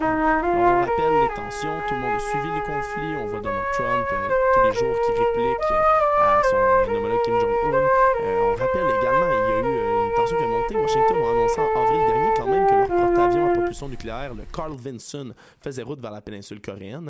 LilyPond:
\new Staff \with { instrumentName = "flute" } { \time 4/4 \tempo 4 = 140 dis'4 f'4 ais'4 gis'4~ | gis'1 | cis''2 c''4 ais'4~ | ais'4 dis''4 d''4 c''4 |
ais'2 c''4 ais'4 | c''2~ c''8 ais'4.~ | ais'4 a'4 ais'4 a'4~ | a'4 g'4 f'2 | }